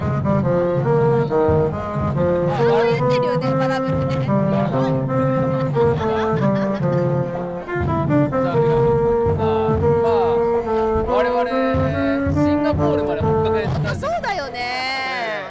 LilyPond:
\new Staff \with { instrumentName = "bassoon" } { \time 4/4 \tempo 4 = 141 gis8 g8 f4 ais4 dis4 | gis4 f4 ais4 b4 | c'2 g4 c4 | c'4. ais8 a4 g4 |
f2 f'8 e'8 d'8 c'8 | ais2 a4 ais4~ | ais4 a4 b4 c'4 | cis'4 d'4 d4 a4 | }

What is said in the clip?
あずっと言ってるよねバラブルね。じゃあさあまあ我々シンガポールまで追っかけたそうだよね。